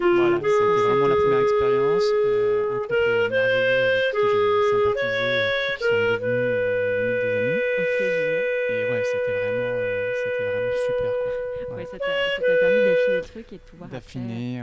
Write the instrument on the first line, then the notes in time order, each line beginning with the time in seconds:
clarinet
0.00 F4
0.40 G#4
2.89 A#4
3.30 C5
4.13 G#4
4.95 C#5
5.80 A#4
6.19 B4
11.99 C#5
12.40 B4